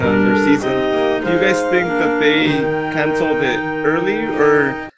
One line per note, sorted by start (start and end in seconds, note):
0.00 0.60 G3
0.00 0.60 D4
0.00 0.29 A#4
0.00 0.58 A#4
0.31 0.60 A4
0.60 0.91 C4
0.60 1.83 D#4
0.60 1.21 G4
0.60 1.22 D#5
0.91 1.22 A#3
1.22 1.84 G#3
1.22 1.82 C5
1.22 2.46 F5
1.82 2.45 A#3
1.82 2.42 D4
1.82 4.88 A#4
2.42 4.29 D#3
2.42 4.87 D#4
2.42 4.90 G5
4.29 4.90 D#4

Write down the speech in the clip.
uh, their season. Do you guys think that they canceled it early, or